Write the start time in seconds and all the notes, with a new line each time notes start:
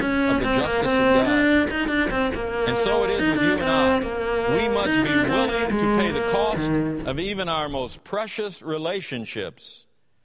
0.00 C#4
0.43 C4
0.64 A#3
0.84 C4
1.25 D4
1.70 D#4
1.88 D4
2.10 C4
2.34 A#3
3.19 D#4
3.36 D4
3.60 C4
4.02 A#3
4.85 D#4
5.06 D4
5.28 C4
5.48 A#3
5.71 G#3
6.10 A#3
6.56 D#3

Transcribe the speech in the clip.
of the justice of God. And so it is with you and I. We must be willing to pay the cost of even our most precious relationships